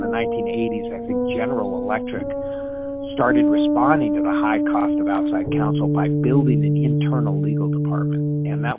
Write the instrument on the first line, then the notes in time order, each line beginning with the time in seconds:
tuba
0.00 A#3
1.07 B3
2.17 C#4
3.27 D4
5.46 D3